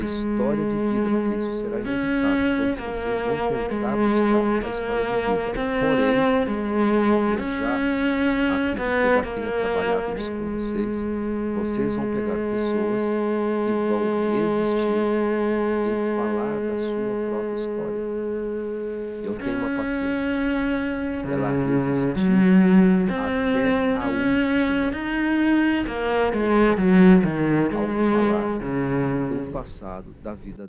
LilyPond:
\new Staff \with { instrumentName = "cello" } { \time 4/4 \tempo 4 = 65 gis2 cis'4 ais4 | gis4 ais4 c'4 gis4 | cis'4. b8 ais4 gis4~ | gis1~ |
gis1~ | gis4 cis'2 cis4 | fis4 c'4 cis'4 dis'4 | ais8 gis8 fis8 dis8 gis4 cis4 | }